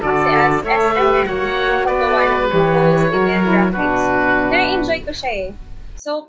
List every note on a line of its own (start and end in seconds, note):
0.00 0.63 D3
0.00 0.62 F#4
0.00 0.62 A4
0.00 0.63 D5
0.63 1.24 A3
0.63 0.95 A4
0.63 0.94 C#5
0.63 1.26 E5
0.94 1.26 G4
0.94 1.25 B4
1.26 1.88 A#3
1.26 2.50 F#4
1.26 1.87 C#5
1.26 1.85 F#5
1.85 2.50 B3
1.85 3.11 B4
1.85 2.47 D5
2.49 3.13 E3
2.49 3.09 G4
2.49 3.72 C#5
3.09 3.75 F#3
3.09 3.40 F#4
3.09 3.72 A#4
3.41 3.72 E4
3.72 4.99 B2
3.72 4.97 D4
3.72 4.95 F#4
3.72 4.96 B4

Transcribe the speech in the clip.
ko kasi as SMM, yung paggawa ng mga posts, ganyan, graphics, na-enjoy ko siya eh. So,